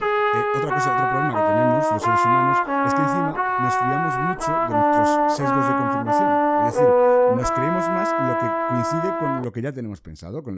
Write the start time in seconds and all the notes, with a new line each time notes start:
0.00 G#4
0.69 F#4
1.33 D#4
2.02 F4
2.66 C#4
3.36 F#4
4.40 E4
4.70 D4
5.38 C#4
6.05 D4
6.74 B3
7.41 E4